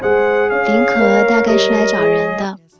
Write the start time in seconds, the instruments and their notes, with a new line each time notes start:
0.00 tuba G#3, trombone G#4, horn C5, trumpet F#5
0.49 tuba C#4, horn C#5, trumpet F5
0.98 tuba A#3, trombone A#4
1.47 tuba G3, trumpet D#5
1.96 tuba G#3, trombone G#4